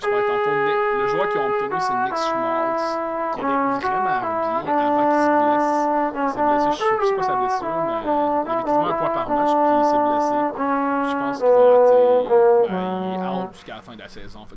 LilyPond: \new Staff \with { instrumentName = "trombone" } { \time 4/4 \tempo 4 = 142 gis'1 | fis'4 e'2. | cis'4 fis'4 e'4 d'4~ | d'2~ d'8 cis'8 d'4 |
a'8 g'8 fis'4 e'4 d'4 | e'8 d'8 e'4 d'2~ | d'4 cis'2 b4~ | b4 ais4 fis2 | }